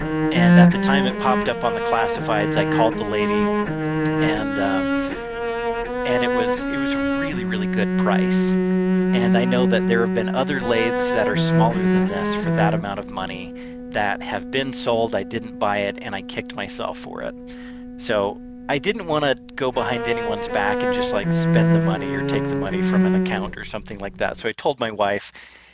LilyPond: \new Staff \with { instrumentName = "cello" } { \time 4/4 \tempo 4 = 82 dis8 f8 g8 gis8 ais4 dis4 | gis4 dis4 cis'4 ais4 | b4 cis'4 fis2~ | fis2~ fis8 b4 e8 |
fis8 gis8 e8 b2~ b8~ | b1~ | b2. ais4 | b4 e4 cis4 fis4 | }